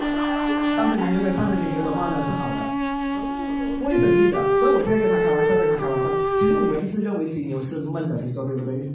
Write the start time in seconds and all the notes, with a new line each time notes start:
0.00 D4
0.97 C#4
3.91 F4
4.33 G4
4.85 A4
5.78 G4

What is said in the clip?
上升金牛跟上升金牛的话呢是好的。不会生气的，所以我现在跟他开玩笑，跟他开玩笑。其实你们一直认为金牛是闷的星座，对不对？